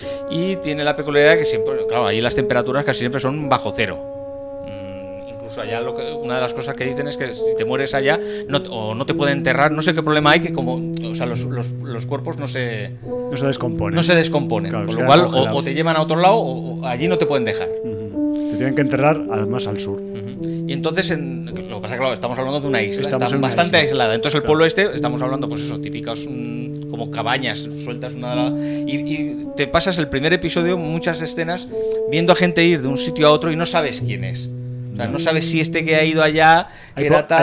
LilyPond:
\new Staff \with { instrumentName = "tuba" } { \time 4/4 \tempo 4 = 53 cis'4 a4 gis4 cis'4~ | cis'4 ais4 b8 a8 gis8 fis8 | e8 dis8 e4 b,4. b8 | e2. a4 |
d'4 g4 e4 fis4 | g4 a4 d2~ | d4 d'4 cis'4 b4 | a4 b4 b,4 e4 | }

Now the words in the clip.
y tiene la peculiaridad que siempre, claro, allí las temperaturas casi siempre son bajo cero. Mm, incluso allá lo que, una de las cosas que dicen es que si te mueres allá no, o no te pueden enterrar, no sé qué problema hay que como, o sea, los, los, los cuerpos no se, No se descompone. no se descomponen. Claro, con lo cual, o, te llevan a otro lado o, o allí no te pueden dejar. Ujú. Te tienen que enterrar además al sur. Y entonces, en- lo que pasa es que claro, estamos hablando de una isla, Estamos está bastante isla. aislada. Entonces, el Claro. pueblo este, estamos hablando, pues eso, típicas mm, como cabañas sueltas una de la. Y, y te pasas el primer episodio, muchas escenas, viendo a gente ir de un sitio a otro y no sabes quién es. O sea, no sabes si este que ha ido allá Hay, era tal.